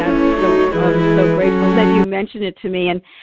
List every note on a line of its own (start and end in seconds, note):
0.00 0.37 E3
0.00 0.68 A3
0.00 0.36 C#4
0.00 0.71 C#5
0.36 0.71 F#3
0.36 0.70 D#4
0.71 1.42 E3
0.71 1.39 G#3
0.71 1.39 E4
0.71 1.39 B4
1.40 2.04 F#3
1.40 2.04 C#4
1.40 2.04 F#4
1.40 2.04 A4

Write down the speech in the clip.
I'm so I'm so grateful that you mentioned it to me, and